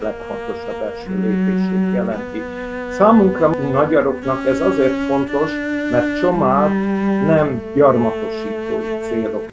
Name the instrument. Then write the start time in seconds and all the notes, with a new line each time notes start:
cello
0.00 A#3
1.07 F#3
2.13 B3
4.22 C#4
5.27 D4
6.33 G3
7.38 A3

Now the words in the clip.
legfontosabb első lépését jelenti. Számunkra, magyaroknak ez azért fontos, mert Csomát nem gyarmatosítói célok